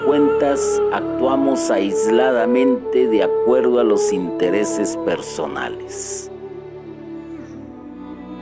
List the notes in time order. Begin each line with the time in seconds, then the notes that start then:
0.00 A4
0.50 G#4
0.94 E4
1.87 A4
2.34 B4
2.82 A4
3.75 G#4
4.23 E4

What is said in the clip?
cuentas actuamos aisladamente de acuerdo a los intereses personales.